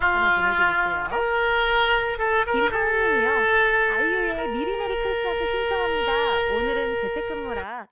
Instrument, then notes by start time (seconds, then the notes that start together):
oboe
0.00 F4
1.11 A#4
2.18 A4
2.46 A#4
2.70 A4
4.37 A#4